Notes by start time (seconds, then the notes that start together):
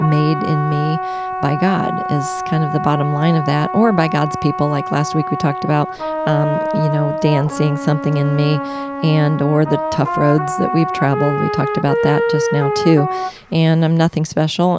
0.00 F#4
5.98 D#4
7.48 C#4
9.64 D#4
10.04 F4
10.37 F#4
11.11 G#4
11.87 A#4
12.60 G#4
12.96 F#4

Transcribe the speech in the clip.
made in me by God, is kind of the bottom line of that, or by God's people. Like last week, we talked about, um, you know, Dan seeing something in me and or the tough roads that we've traveled. We talked about that just now too. And I'm nothing special